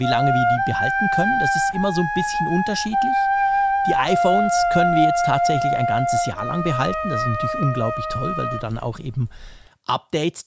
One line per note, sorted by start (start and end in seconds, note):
0.00 0.56 F5
0.56 1.72 G5
1.73 2.88 G#5
2.91 4.05 G5
4.05 6.34 F5
6.34 8.65 D#5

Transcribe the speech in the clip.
wie lange wir die behalten können. Das ist immer so ein bisschen unterschiedlich. Die iPhones können wir jetzt tatsächlich ein ganzes Jahr lang behalten. Das ist natürlich unglaublich toll, weil du dann auch eben Updates